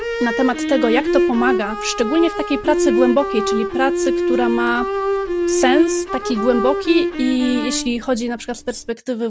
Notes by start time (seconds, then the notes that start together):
0.00 A#4
0.53 D#4
1.04 F4
1.34 F#4
1.60 G#4
2.64 F4
3.17 G4
3.71 F4
4.76 G4
5.26 F4
6.07 G4
6.21 G#4
6.35 G4
6.84 F4
7.13 D#4
7.38 D4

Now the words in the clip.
na temat tego, jak to pomaga, szczególnie w takiej pracy głębokiej, czyli pracy, która ma sens taki głęboki i jeśli chodzi na przykład z perspektywy